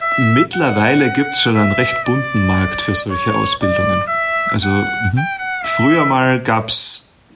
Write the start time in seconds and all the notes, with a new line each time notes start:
0.00 E5
0.51 F#5
1.53 E5
2.04 D5
3.08 C#5
3.60 D5
4.07 E5
4.61 F#5
5.15 G5
5.38 F#5
5.63 E5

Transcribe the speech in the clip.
mittlerweile gibt es schon einen recht bunten Markt für solche Ausbildungen. Also mhm. früher mal gab es